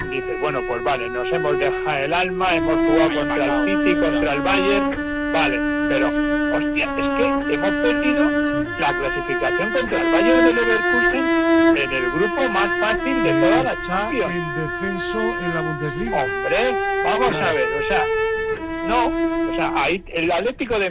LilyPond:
\new Staff \with { instrumentName = "cello" } { \time 4/4 \tempo 4 = 97 fis'1 | e'4 d'2 cis'4 | d'2. cis'4 | d'2 f'2 |
e'4 f'4 e'4 f'4~ | f'4 e'4 f'2~ | f'2 g'2 | a'2 e'2 | }